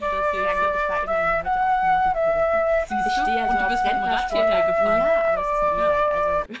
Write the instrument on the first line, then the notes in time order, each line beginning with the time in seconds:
flute
0.00 D5
1.06 E5
1.43 F#5
2.14 E5
2.88 F#5
4.30 E5
5.36 D5